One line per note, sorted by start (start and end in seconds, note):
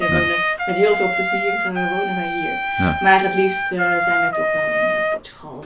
0.00 0.57 D#5
0.58 1.73 F5
1.74 3.76 G5
3.77 4.31 F5
4.31 5.18 D#5